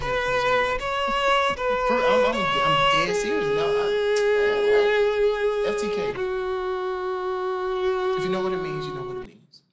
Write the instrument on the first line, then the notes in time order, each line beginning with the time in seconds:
violin
0.01 B4
0.79 C#5
1.56 B4
2.33 C#5
3.06 G#4
6.16 F#4